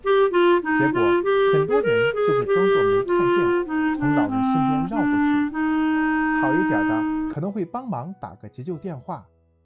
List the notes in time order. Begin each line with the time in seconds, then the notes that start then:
0.04 G4
0.31 F4
0.62 D#4
0.92 F4
1.22 G4
1.67 G#4
1.83 A#4
2.13 G#4
2.45 G4
3.05 F4
3.65 D#4
3.97 D4
4.27 C4
4.92 D4
5.50 D#4